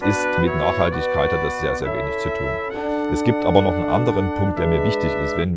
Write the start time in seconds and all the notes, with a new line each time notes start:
0.00 B3 D4 F#4 B4
0.45 E4 C#5
0.91 F#4 B4 D5
1.81 C#4 E4 A4 E5
2.70 D4 F#5
4.55 G#3 B4 E5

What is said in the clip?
ist mit Nachhaltigkeit hat das sehr, sehr wenig zu tun. Es gibt aber noch einen anderen Punkt, der mir wichtig ist. Wenn